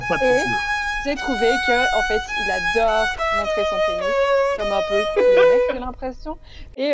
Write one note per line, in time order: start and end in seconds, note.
0.00 1.15 G#5
1.15 2.27 F#5
2.27 2.85 G#5
2.87 3.16 F#5
3.18 3.43 E5
3.43 4.00 D#5
4.00 4.58 C#5
4.59 5.17 D#5
5.17 5.74 B4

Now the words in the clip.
pas de. J'ai trouvé que, en fait, il adore montrer son pénis, comme un peu tous les mecs, j'ai l'impression. Et